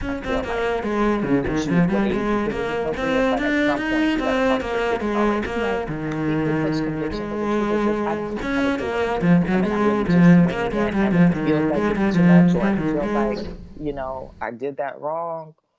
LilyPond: \new Staff \with { instrumentName = "cello" } { \time 4/4 \tempo 4 = 143 cis'8 c'8 ais4 gis4 cis8 dis8 | f8 g8 gis4 ais4 c'4 | d'4 dis'4 c'4 ais4 | gis4 ais4 dis2~ |
dis4 gis2. | cis'4 ais4 f8 fis8 gis4 | f4 ais8 gis8 g8 f8 dis4 | gis8 g8 f4 g8 dis8 gis4 | }